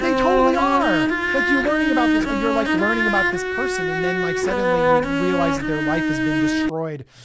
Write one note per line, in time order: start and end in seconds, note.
0.00 0.54 C4
0.54 0.82 C#4
0.82 1.09 D#4
1.09 1.65 F4
1.67 2.23 D#4
2.24 2.65 C#4
2.65 2.78 D#4
2.78 3.33 F4
3.33 4.45 F#4
4.49 5.03 B3
5.03 5.59 C#4
5.60 6.69 D#4